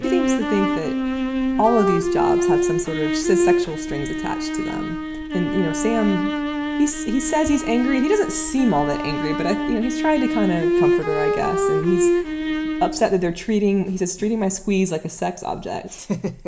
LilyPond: \new Staff \with { instrumentName = "viola" } { \time 4/4 \tempo 4 = 147 c'4 d'4 c'2 | g'4 f'2 dis'4 | f'4 dis'2.~ | dis'4 d'2.~ |
d'4 dis'2.~ | dis'4 d'2. | dis'2 f'4 gis'4 | g'4 f'4 dis'2 | }